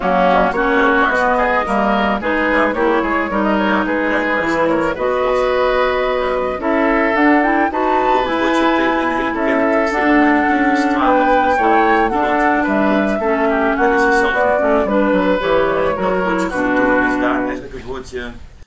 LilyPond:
<<
  \new Staff \with { instrumentName = "flute" } { \time 4/4 \tempo 4 = 109 fis'4 cis''4 dis''2 | b'4 cis''4~ cis''16 dis''16 cis''8 b'4~ | b'8 cis''8 dis''2. | e''4 fis''8 g''8 a''4 gis''4~ |
gis''4 e''4 fis''2 | g''2 fis''4 e''4~ | e''4 fis''4 d''4 b'4 | cis''2 b'2 | }
  \new Staff \with { instrumentName = "oboe" } { \time 4/4 cis'4 fis'4. gis'8 ais'4 | gis'4 g'8 gis'8 ais'4 gis'4~ | gis'8 ais'8 b'2. | a'2 b'2~ |
b'4 a'2. | b'4 cis''4 a'4 b'4 | a'8 g'8 fis'2 b'4~ | b'4 ais'4 fis'2 | }
  \new Staff \with { instrumentName = "clarinet" } { \time 4/4 ais4 cis'4 b4 ais4 | dis'4 e'4 dis'2 | e'4 fis'2. | e'4 d'8 e'8 fis'4 e'4~ |
e'2 d'2~ | d'4 e'4 d'2 | cis'2 b8 cis'8 d'4 | g'4 fis'8 e'8 d'2 | }
  \new Staff \with { instrumentName = "bassoon" } { \time 4/4 fis4 ais4 b4 g4 | gis4 ais8 gis8 g4 gis4 | e4 b2. | cis'4 d'4 dis'4 e'4~ |
e'4 cis'4 d'4 cis'4 | b4 a4 d'4 g4 | a4 ais4 b8 a8 g8 fis8 | e4 fis4 b,2 | }
>>